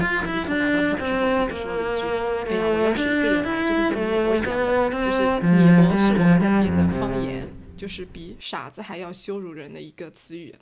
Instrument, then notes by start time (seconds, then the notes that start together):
cello
0.00 F4
0.25 E4
0.46 D4
1.00 C4
1.50 A#3
2.46 A3
2.96 D4
3.44 E4
3.94 A3
4.45 B3
4.91 C4
5.41 F3
5.90 G3
6.17 F3
6.40 G3
6.65 F2
6.91 C3